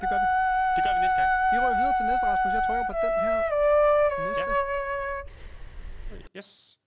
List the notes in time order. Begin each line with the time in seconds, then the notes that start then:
0.00 F#5
2.91 E5
3.50 D5
4.09 C#5